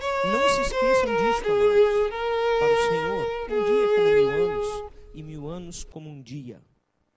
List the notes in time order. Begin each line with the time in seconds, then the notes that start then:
0.00 C#5
0.71 C5
1.06 A#4
1.43 G#4
2.10 A#4
3.48 G#4